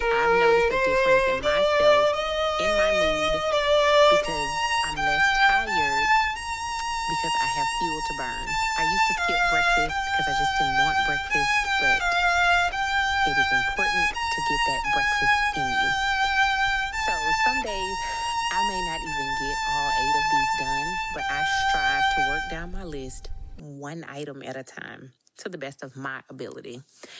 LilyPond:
\new Staff \with { instrumentName = "violin" } { \time 4/4 \tempo 4 = 85 ais'4 c''4 d''4 dis''4~ | dis''4 d''4 ais''4 g''4 | a''4 ais''2. | a''4 f''4 g''2 |
gis''8 g''8 f''4 g''4. gis''8 | ais''4 gis''4 g''2 | a''4 ais''2 a''4~ | a''2 g''2 | }